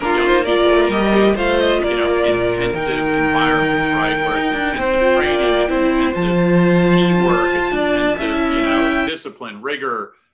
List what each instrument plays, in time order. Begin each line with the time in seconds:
0.00 cello A#3, viola D4, violin F4 A#4
0.24 viola D#4, violin C5
0.43 viola F4, violin A#4 D5
0.69 cello A3
0.88 cello G3, viola G4, violin D#5
1.35 cello A3, viola F4, violin C5 F5
1.59 violin D#5
1.82 cello A#3, violin A#4 D5
2.28 cello A#2
2.73 cello D#3, viola D#4, violin G5
4.31 cello D#4
4.52 cello D4
4.76 cello C4, violin C5
5.00 viola F4
5.24 cello A#3, violin D5
5.68 cello C4, viola E4, violin C5
6.12 cello F3, viola F4, violin A5
7.30 cello F4
7.71 cello D4, violin D5
8.17 cello C#4, viola E4, violin E5
8.64 violin G5